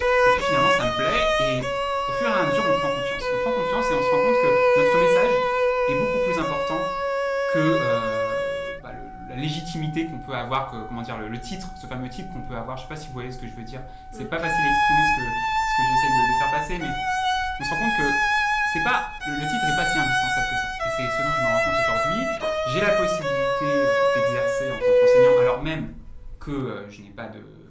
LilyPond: \new Staff \with { instrumentName = "violin" } { \time 4/4 \tempo 4 = 75 b'8 cis''8 dis''4 cis''2 | b'1 | cis''2. fis''4~ | fis''1~ |
fis''2 gis''4 a''4~ | a''4 fis''4 gis''2 | fis''2 e''2 | dis''4 cis''2 b'4 | }